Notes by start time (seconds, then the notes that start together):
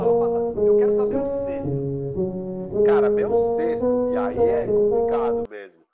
0.00 A#3
0.55 G#3
1.12 C#4
1.63 C#3
2.15 F#3
2.73 G#3
3.29 A#3
3.80 B3
4.36 A#3
4.66 G#3
4.91 A#3